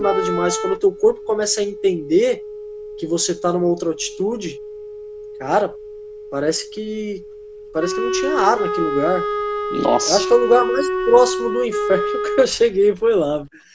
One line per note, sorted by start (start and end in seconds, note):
0.00 0.77 A4
0.77 7.78 G#4
7.78 8.54 F#4
8.54 10.10 G#4
10.13 11.68 F#4
11.68 12.46 G#4